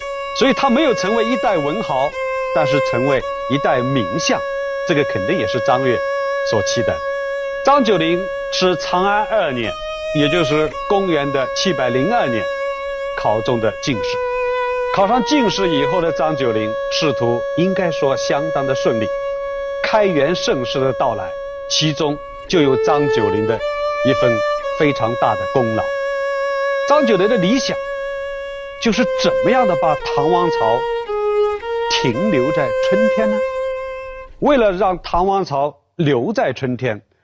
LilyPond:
\new Staff \with { instrumentName = "violin" } { \time 4/4 \tempo 4 = 56 cis''2 c''4 cis''4~ | cis''1~ | cis''4 dis''4 cis''2~ | cis''4 b'4 ais'8 b'8 cis''4~ |
cis''1~ | cis''4 a'4 d''4 cis''4~ | cis''2. c''4 | ais'4 gis'8 ais'8 c''2 | }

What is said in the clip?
所以他没有成为一代文豪，但是成为一代名相，这个肯定也是张悦所期待的。张九龄是长安二年，也就是公元的七百零二年，考中的进士。考上进士以后的张九龄，仕途应该说相当的顺利。开元盛世的到来，其中就有张九龄的一份非常大的功劳。张九龄的理想，就是怎么样的把唐王朝停留在春天呢？为了让唐王朝留在春天。